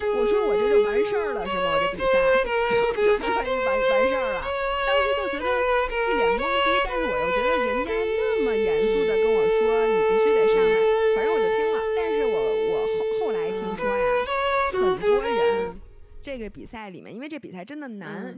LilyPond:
\new Staff \with { instrumentName = "violin" } { \time 4/4 \tempo 4 = 122 gis'2. cis''4 | c''4 ais'4 gis'8 ais'8 c''4~ | c''4 cis''2 b'4 | ais'4 cis''4 b'2 |
a'1~ | a'1~ | a'1 | b'4 cis''4 fis'8 gis'8 ais'4 | }